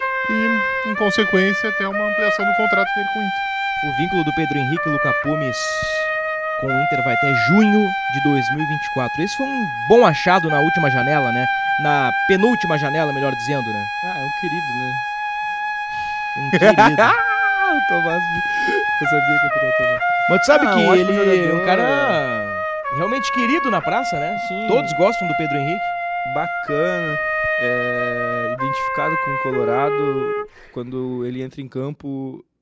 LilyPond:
\new Staff \with { instrumentName = "trumpet" } { \time 4/4 \tempo 4 = 63 c''4 d''4 dis''8 f''8 g''4~ | g''4 d''8 dis''4. f''4 | g''4 gis''2 g''4~ | g''4 gis''2.~ |
gis''2 g''4 gis''4 | f''8 dis''8 f''8 fis''8 dis''2 | cis''4 f''2. | dis''2 c''4 gis'4 | }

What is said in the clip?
e, em consequência, até uma ampliação do contrato dele com o Inter. O vínculo do Pedro Henrique e Luca Pumes com o Inter vai até junho de 2024. Esse foi um bom achado na última janela, né? Na penúltima janela, melhor dizendo, né? Ah, é um querido, né? Um querido. Ah, o Tomás. Eu sabia que ia pegar o Tomás. Mas tu sabe Não, que um ele é um cara realmente querido na praça, né? Sim. Todos gostam do Pedro Henrique. Bacana, é, identificado com o Colorado. Quando ele entra em campo,